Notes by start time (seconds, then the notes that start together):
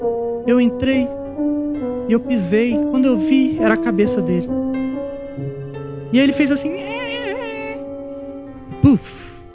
0.00 A#3
0.44 B3
0.91 C#4
1.36 D4
1.80 B3
2.24 C#4
2.71 D4
3.11 D#4
3.57 E4
4.03 B3
4.48 C4
4.92 C#4
5.36 C#3
6.26 C#4